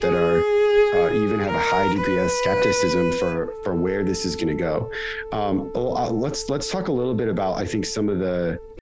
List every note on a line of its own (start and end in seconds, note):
0.00 1.47 G#4
1.47 1.95 A#4
1.96 3.39 B4
3.39 8.76 A4